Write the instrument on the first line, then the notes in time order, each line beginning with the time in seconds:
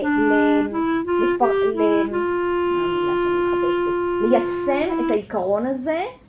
clarinet
0.00 D4
0.70 E4
1.04 F4
1.39 G4
1.73 E4
2.09 F4
4.86 E4